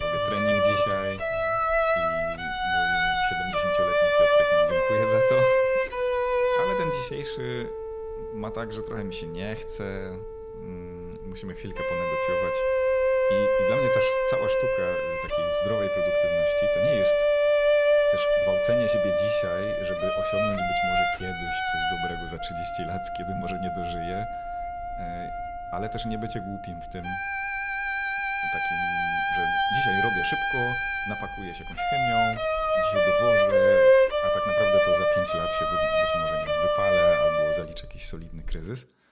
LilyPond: \new Staff \with { instrumentName = "violin" } { \time 4/4 \tempo 4 = 51 d''4 e''4 fis''4 d''4 | c''4 b'4 a'2~ | a'2 c''2~ | c''4 d''2.~ |
d''4 dis''8 f''8 fis''4 f''4~ | f''2. g''4~ | g''2. f''8 dis''8 | d''8 c''8 d''4 dis''4 d''4 | }